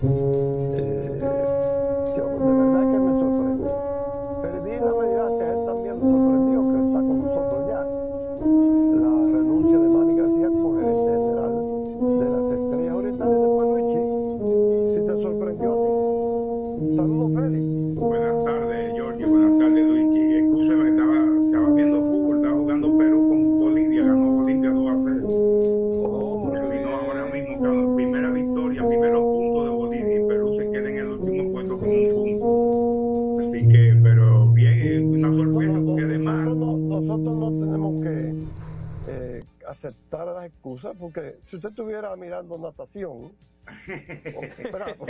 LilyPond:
\new Staff \with { instrumentName = "tuba" } { \time 4/4 \tempo 4 = 50 cis4 cis'4 c'4 cis'4 | ais4 c'4 cis'4 dis'4 | e'4 ais4 b4 ais4 | gis4 ais4 dis4 ais4 |
dis'2 d'4 dis'4 | c'4 gis4 cis'4 b4 | ais4 gis4 fis8 gis8 ais4 | ais,4 dis2. | }